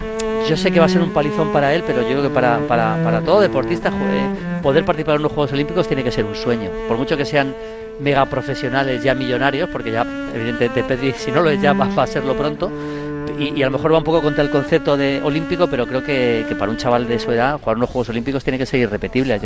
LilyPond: \new Staff \with { instrumentName = "cello" } { \time 4/4 \tempo 4 = 110 a4 fis4 gis4 a4 | d4 e4 a,4 g4 | f8 g8 a2.~ | a2. d'4~ |
d'2 cis'4 d'8 c'8 | ais8 a8 g4 a4 d4~ | d2 d'4 cis'4~ | cis'4 d'2 a4 | }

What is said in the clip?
yo sé que va a ser un palizón para él, pero yo creo que para, para, para todo deportista eh, poder participar en los Juegos Olímpicos tiene que ser un sueño. Por mucho que sean mega profesionales ya millonarios, porque ya evidentemente Pedri si no lo es ya va, a serlo pronto, y, a lo mejor va un poco contra el concepto de olímpico, pero creo que, para un chaval de su edad jugar unos Juegos Olímpicos tiene que ser irrepetible.